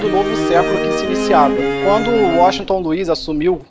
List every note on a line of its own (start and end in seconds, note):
0.00 1.04 D#3
0.00 0.51 D#4
0.00 1.06 G4
0.00 1.58 D#5
0.53 1.04 A#3
1.04 1.56 G#3
1.04 1.55 C4
1.04 2.60 G#4
1.55 2.59 C#3
1.55 2.07 C#4
1.55 2.61 F5
2.10 2.61 C4